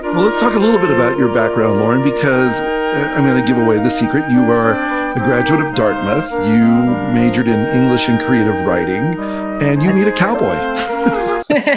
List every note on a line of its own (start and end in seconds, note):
0.00 0.30 D4
0.00 2.29 F4
0.00 0.59 A#4
0.00 0.59 D5
0.30 0.59 D#4
0.59 0.87 F4
0.59 1.17 A4
0.59 1.16 C5
0.87 1.13 F3
1.13 2.27 A#3
1.13 4.60 A#4
1.13 2.30 D5
2.29 3.44 D#3
2.29 4.58 D#4
2.29 3.73 G5
3.45 4.31 D#4
3.75 4.01 F5
4.01 5.72 G5
4.32 4.61 D4
4.59 4.88 C4
4.59 5.15 D4
4.59 5.15 D5
4.88 5.16 B3
5.15 5.42 C4
5.15 6.29 D#4
5.15 5.71 G4
5.42 5.70 A#3
5.70 6.27 G#3
5.70 6.29 C5
5.70 7.44 F5
6.29 6.59 A#3
6.29 6.58 D4
6.29 9.72 A#4
6.58 6.85 G#3
6.58 6.86 C4
6.85 7.13 G3
6.85 7.42 D4
7.16 7.44 F3
7.42 9.16 D#3
7.42 10.57 D#4
7.42 9.16 G5
9.16 9.73 G3
9.16 9.73 D#5
9.74 10.30 G#3
9.74 10.32 G#4
9.74 9.85 C5
9.85 9.99 C#5
10.00 10.29 C5
10.30 10.86 A3
10.30 10.87 C5
10.30 11.42 F5
10.57 10.85 C4
10.86 11.42 A#3
10.86 11.17 C#4
10.86 11.16 A#4
11.16 11.42 F4
11.16 11.42 G#4